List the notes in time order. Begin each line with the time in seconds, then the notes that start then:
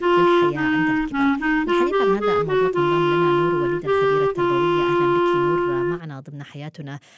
0.00 F4
0.53 D#4
1.11 C#4
1.38 D#4
1.65 F4
1.90 G4
2.18 G#4
2.45 F#4
2.72 F4
3.83 G4
4.34 F4